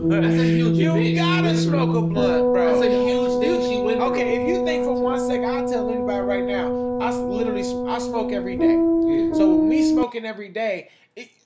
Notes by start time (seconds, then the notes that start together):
0.00 E3
2.15 B3
8.59 E4
9.31 D#4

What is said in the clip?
so That's a huge you event gotta went through. smoke a blunt, bro. That's a Got huge you. thing she went through. okay, if you think for Got one you. second, I'll tell anybody right now, I literally I smoke every day. Yeah. So when we smoking every day, it,